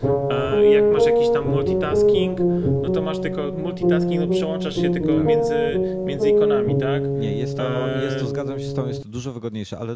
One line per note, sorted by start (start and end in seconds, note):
0.02 0.50 C#3
0.50 0.97 G#3
0.97 1.44 A#3
1.45 1.65 C#3
1.65 1.89 F#3
1.90 2.14 G#3
2.14 2.37 F#3
2.38 2.61 F3
2.64 2.85 C#3
2.85 3.81 F#3
3.81 4.27 F3
4.27 4.75 F#3
4.76 5.00 F3
5.00 5.23 D#3
5.25 5.72 A#3
5.72 6.18 F#3
6.18 6.66 G#3
6.66 9.03 C#3